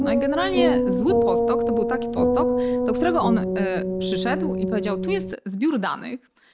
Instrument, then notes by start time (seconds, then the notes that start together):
tuba
0.00 C#4
0.54 B3
1.08 A#3
2.16 B3
3.21 F#3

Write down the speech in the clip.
No i generalnie zły postdok to był taki postdok, do którego on e, przyszedł i powiedział, tu jest zbiór danych,